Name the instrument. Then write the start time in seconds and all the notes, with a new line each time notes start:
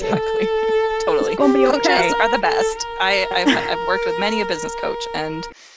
violin
0.02 A4
1.39 G4
1.73 A#4
2.42 A4
2.75 A#4